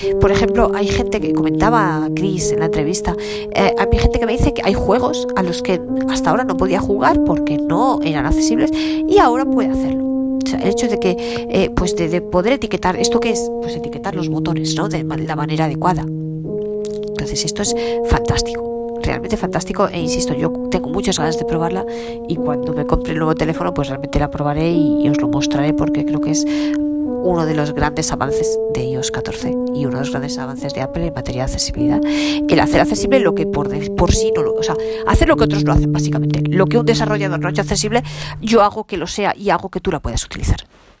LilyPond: \new Staff \with { instrumentName = "tuba" } { \time 4/4 \tempo 4 = 51 g4 dis4 gis4 ais4 | b4 c'4 d'4 dis'4 | c'4 ais4 gis4 ais4 | dis2 gis4 ais4~ |
ais8 fis8 b4 ais4 b4 | cis'4 d'2 b4 | a4 b4 cis'4 d'4 | g4 a4 d2 | }